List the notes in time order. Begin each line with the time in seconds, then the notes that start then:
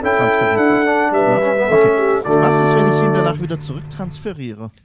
0.00 C#4 E4 A4 G5
0.56 D4 F#5
0.85 D4
1.10 G3 B4 E5
1.41 C#4
1.56 B3
1.66 A3 C#4 A4
1.96 G4
2.23 D3 A3 F#4 D5